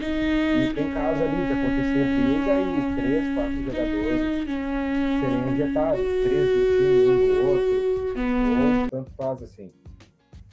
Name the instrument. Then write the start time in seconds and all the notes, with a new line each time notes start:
viola
0.00 D#4
0.74 C#4
3.72 D#4
4.46 C#4
5.94 F#4
8.15 B3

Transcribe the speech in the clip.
E tem casos ali de acontecer briga e três, quatro jogadores serem ejetados, três de um time, um do outro, ou tanto faz assim.